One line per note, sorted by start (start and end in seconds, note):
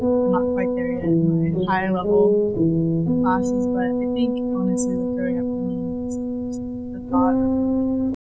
0.00 1.02 B3
1.02 1.53 E3
1.53 2.03 F#3
2.03 2.54 G#3
2.55 3.05 E3
3.05 7.11 B3
7.11 8.13 C4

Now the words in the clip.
I'm not quite there yet in my high level classes, but I think honestly like growing up for me is like just the thought of like